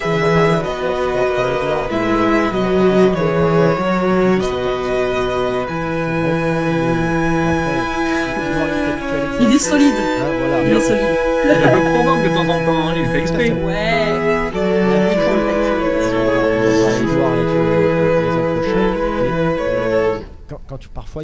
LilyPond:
<<
  \new Staff \with { instrumentName = "violin" } { \time 4/4 \tempo 4 = 95 e''4 dis''2 e''4 | dis''4 cis''2 dis''4~ | dis''4 gis''2.~ | gis''2.~ gis''16 a''8.~ |
a''16 gis''2.~ gis''8.~ | gis''2 e''4 d''4~ | d''4 cis''2 b'4~ | b'2. cis''4 | }
  \new Staff \with { instrumentName = "violin" } { \time 4/4 b'1~ | b'2 ais'4 b'4~ | b'1~ | b'2~ b'16 cis''4 b'8.~ |
b'1~ | b'2 gis'4 a'4 | b'4. a'16 gis'16 a'4 gis'4~ | gis'4. a'8 b'4. a'8 | }
  \new Staff \with { instrumentName = "viola" } { \time 4/4 gis'4 fis'2 e'4 | fis'4 gis'4 fis'2~ | fis'4 e'2.~ | e'2.~ e'16 fis'8.~ |
fis'16 e'2.~ e'8.~ | e'2 b4 fis'4 | e'1~ | e'1 | }
  \new Staff \with { instrumentName = "cello" } { \time 4/4 e4 b4 ais4 gis4 | fis4 e4 fis4 b,4~ | b,4 e2.~ | e16 e'4 d'4 cis'4 dis'8.~ |
dis'16 e'2 e4.~ e16~ | e2. fis4 | gis4 a4 a,4 e4~ | e4. fis8 gis8 e8 a4 | }
>>